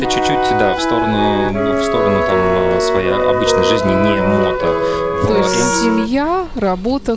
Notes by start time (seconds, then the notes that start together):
0.00 D#4 F#4 B4 F#5
0.75 E4 G#5
1.12 D#4 F#4
1.52 C#4 G#4 C#5 E5
1.91 B3
2.26 A#3 F#4
3.03 B3 B4 D#5
3.43 A#3
3.77 G#3 E4 E5
4.16 F#3 F#4 D#5
4.58 E3 G#4 C#5
5.30 F#3 F#4 A#4
5.69 E4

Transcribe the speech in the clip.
да? чуть-чуть, да, в сторону, в сторону там а, своей обычной жизни, не мото. В то есть М... семья, работа,